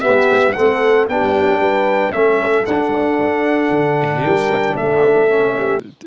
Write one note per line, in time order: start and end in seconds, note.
0.00 0.54 B3
0.00 0.55 B3
0.00 0.53 G4
0.00 0.52 E5
0.52 1.08 A3
0.52 1.09 C4
0.52 1.05 F#5
0.58 1.11 A4
1.08 1.57 B3
1.08 2.12 D4
1.08 1.60 G4
1.08 2.12 G5
1.57 2.10 G3
1.57 2.12 B4
2.12 2.66 A3
2.12 2.65 C#4
2.12 4.24 A4
2.12 2.65 E5
2.65 3.70 D4
2.65 5.29 D4
2.65 4.22 F#5
3.70 4.22 D3
4.22 4.77 G3
4.22 4.75 A#4
4.22 4.75 G5
4.75 5.80 A3
4.75 5.54 A4
4.75 5.80 E5
5.29 5.80 C#4
5.56 5.80 G4